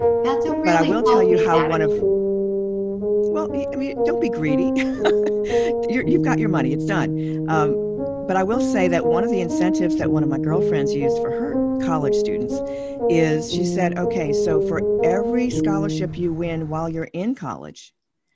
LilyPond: \new Staff \with { instrumentName = "tuba" } { \time 4/4 \tempo 4 = 120 ais4 dis'4 a4 ais8 gis8 | g2 gis4 cis'4 | ais4 c'4 gis4 ais4 | dis2. gis4 |
cis'4 c'4 ais4 dis'4 | dis4 gis4 ais4 c'4 | gis4 cis'4 ais4 f4 | ais8 gis8 g8 gis8 ais4 dis4 | }